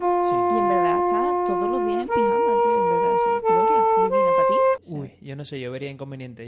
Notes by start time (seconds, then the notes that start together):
0.00 F4
2.07 A#4
3.41 A4
4.09 C5